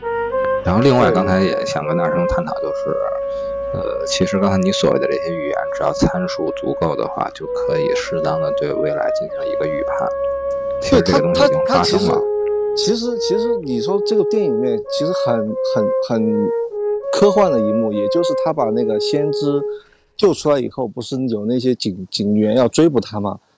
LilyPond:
\new Staff \with { instrumentName = "horn" } { \time 4/4 \tempo 4 = 97 ais'8 c''8 cis''2 c''4 | cis''1~ | cis''1 | b'4 cis''4 dis''4 cis''4~ |
cis''2 c''4 gis'4~ | gis'4 ais'4 gis'2 | cis''4 c''4 ais'4 gis'8 cis''8~ | cis''4 c''4 gis'2 | }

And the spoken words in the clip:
然后，另外刚才也想跟二师兄探讨，就是。呃，其实刚才你所谓的这些预言，只要参数足够的话，就可以适当的对未来进行一个预判。其实这个东西已经发生了。其实，其实你说这个电影里面其实很很很科幻的一幕，也就是他把那个先知救出来以后，不是有那些警警员要追捕他吗？